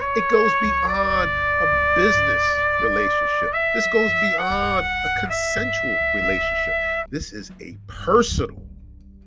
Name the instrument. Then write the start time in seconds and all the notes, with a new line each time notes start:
trumpet
0.00 C#5
0.88 D5
3.53 E5
4.38 F#5
5.29 E5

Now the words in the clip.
it goes beyond a business relationship. This goes beyond a consensual relationship. This is a personal